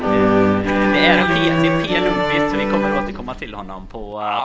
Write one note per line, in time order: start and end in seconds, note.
0.00 0.65 G2
0.00 0.63 B3
0.00 0.62 D4
0.00 0.63 G4
0.64 0.94 G3
0.64 1.25 D4
0.64 1.89 G4
0.64 1.26 B4
0.94 1.25 F#3
1.26 1.87 E3
1.26 1.87 E4
1.26 1.86 C#5
1.86 2.18 F#3
1.86 3.11 D4
1.86 2.80 A4
1.86 2.48 D5
2.18 2.48 D3
2.50 3.13 G3
2.50 3.12 B4
2.80 3.11 G4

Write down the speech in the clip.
Det är, P, det är P Lundqvist, så vi kommer återkomma till honom på, ja,